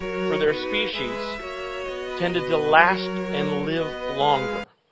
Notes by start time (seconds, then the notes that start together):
0.00 F#3 F#4 A#4 C#5
0.44 B3 D#4 F#4 B4
0.72 A#3
0.92 G#3 G#4 B4 E5
1.38 A#3 F#4 C#5
1.83 B3 D#5
2.08 B4
2.20 A#4
2.30 B2 B4
2.78 F#3 A#4 C#5
3.72 B3 B4 D#5
4.17 G#3 G#4 F5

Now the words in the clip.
for their species tended to last and live longer.